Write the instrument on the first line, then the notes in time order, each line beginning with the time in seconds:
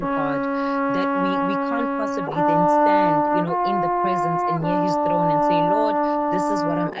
trombone
0.01 C#4
2.34 D4
3.46 F4
4.61 D4